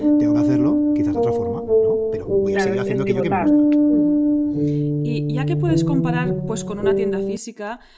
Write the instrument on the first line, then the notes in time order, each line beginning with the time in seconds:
tuba
0.00 D4
1.14 A#3
1.67 A3
2.28 G3
3.41 D4
4.53 D3
5.69 E3
6.23 F#3
6.81 G3